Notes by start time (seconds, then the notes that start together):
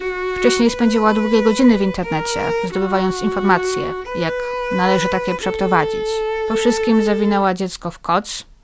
0.00 F#4
0.64 B4
2.02 A#4
2.71 F#4
4.05 B4
5.41 A4